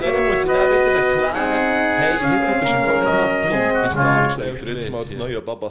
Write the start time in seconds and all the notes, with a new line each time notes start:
0.00 A#3 F#4 C#5 E5
0.46 B3 B4 D#5
1.31 C4 D#4 G#4 F#5
2.19 C#4 F5
2.42 C4
2.63 A#3 A#4
2.82 G#3
3.05 F#3 D#5
3.49 G#3 C4 G#4
3.73 F#4
3.93 C#3 G#3 F4 C#5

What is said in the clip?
der muss ich dann wieder erklären, hey, Hip-Hop ist im Fall nicht so plump, wie es Ich dargestellt sage dir jetzt mal das neue Baba